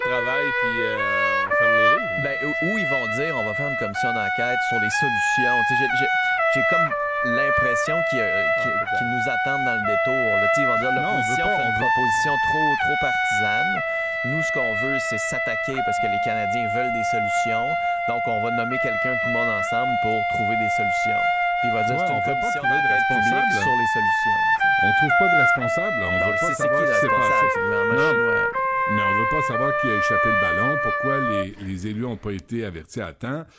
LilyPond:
\new Staff \with { instrumentName = "trumpet" } { \time 4/4 \tempo 4 = 61 b'4 cis''8 d''8 e''2 | fis''4 gis''4 fis''8 e''8 d''4 | e''4 fis''4 e''4 fis''4 | a''4 fis''4 e''2 |
f''2. e''4 | f''2. g''4 | a''4 g''8 f''8 e''4 d''8 c''8 | ais'4 c''4 d''2 | }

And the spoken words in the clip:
travail, puis euh, on ferme les livres. Ben, ou- ou ils vont dire, on va faire une commission d'enquête sur les solutions. Tu sais, J'ai comme l'impression qu'ils euh, Ah, nous attendent dans le détour. là. Ils vont dire, l'opposition fait une veut- proposition trop, trop partisane. Nous, ce qu'on veut, c'est s'attaquer parce que les Canadiens veulent des solutions. Donc, on va nommer quelqu'un, tout le monde ensemble, pour trouver des solutions. Puis il va dire, Ouais, c'est une commission de d'enquête responsable, publique sur les solutions. tu sais. On trouve pas de responsable. On Ben, on veut pas savoir qui s'est passé. C'est le gouvernement Non, chinois. là. Mais on veut pas savoir qui a échappé le ballon, pourquoi les, les élus ont pas été avertis à temps.